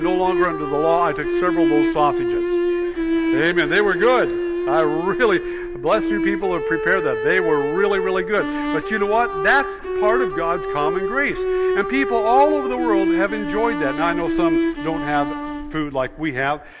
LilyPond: \new Staff \with { instrumentName = "viola" } { \time 4/4 \tempo 4 = 122 e'8 f'8 g'4. f'8 e'4 | f'2 e'4 f'4~ | f'1 | e'4 a'2.~ |
a'4 d'4 g'2 | fis'4 g'2 fis'4 | g'2 e'4 d'4~ | d'4 e'4 d'2 | }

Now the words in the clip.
no longer under the law. I took several of those sausages. Amen. Amen. They were good. I really, bless you people who prepared that. They were really, really good. But you know what? That's part of God's common grace. And people all over the world have enjoyed that. Now I know some don't have food like we have,